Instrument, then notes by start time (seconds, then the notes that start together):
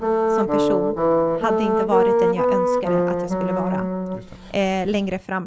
bassoon
0.00 A3
0.46 D3
0.95 E3
1.39 A3
1.89 A#3
2.35 B3
2.83 F3
3.28 F#3